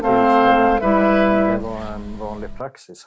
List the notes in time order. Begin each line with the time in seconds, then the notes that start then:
0.00 A3 C4 C5 F5
0.80 G3 E4 B4 E5